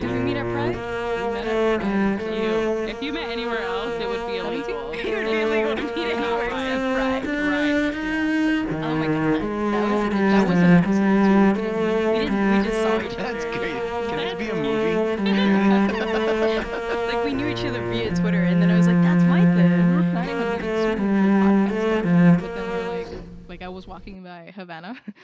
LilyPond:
\new Staff \with { instrumentName = "cello" } { \time 4/4 \tempo 4 = 83 ais,4 ais4 a8 g8 a4 | ais2. a4 | ais4 c'4 d'4 dis'4 | dis4 gis4 g8 f8 g4 |
a4 g8 a8 ais2 | a4 g4 a4 ais4 | ais,4 f2. | ais8 a8 g4 a8 f8 ais4 | }